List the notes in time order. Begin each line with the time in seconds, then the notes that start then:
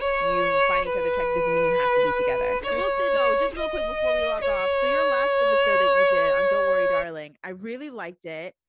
0.00 C#5
0.85 B4
2.63 C#5
3.56 D#5
4.41 C#5